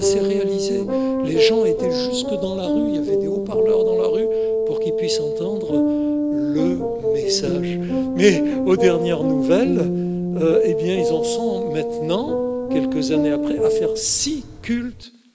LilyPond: \new Staff \with { instrumentName = "tuba" } { \time 4/4 \tempo 4 = 137 g2 c'4 a4 | b4 cis'4 d'4 g4 | a1~ | a4 d'2 c'8 ais8 |
a8 g8 f4 c'4 d'8 c'8 | ais4 c'4 f2 | a4 ais2. | b4 c'4 d'4 a4 | }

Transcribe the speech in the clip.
s'est réalisé. Les gens étaient jusque dans la rue, il y avait des haut-parleurs dans la rue pour qu'ils puissent entendre le message. Mais aux dernières nouvelles, euh, eh bien, ils en sont maintenant, quelques années après, à faire six cultes